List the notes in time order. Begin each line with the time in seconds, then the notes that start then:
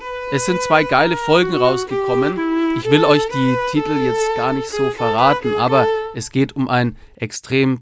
0.00 B4
0.95 A#4
1.40 F#4
1.89 G4
2.36 E4
2.83 A4
3.30 B4
3.75 A4
4.71 G#4
4.98 A4
5.18 B4
5.42 G#4
5.68 A4